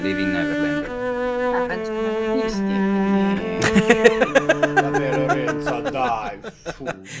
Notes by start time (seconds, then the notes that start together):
0.00 D4
0.86 B3
1.70 A3
2.52 G3
3.39 A3
4.26 D3